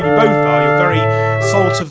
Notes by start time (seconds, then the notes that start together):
0.00 D3 A4 D5 F5
0.90 A2 C#5 E5
1.40 G4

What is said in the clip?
you both are. You're very salt of